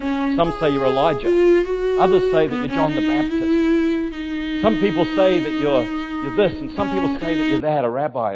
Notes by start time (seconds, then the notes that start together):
0.00 C#4
0.44 G#4
1.23 F4
1.64 F#4
2.48 B3
2.68 C#4
2.88 D#4
3.29 E4
4.11 D#4
6.75 C#4
7.21 D#4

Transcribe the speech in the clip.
some say you're Elijah. Others say that you're John the Baptist. Some people say that you're, you're this, and some people say that you're that, a rabbi.